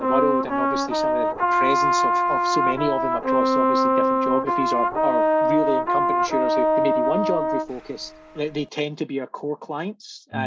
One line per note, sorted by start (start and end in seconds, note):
0.00 0.46 C4
0.49 0.89 C#4
0.89 1.35 D#4
1.39 2.76 F4
2.76 3.22 E4
3.22 4.46 C4
4.46 4.92 F4
4.95 5.86 D#4
5.86 6.30 F4
6.30 7.67 D#4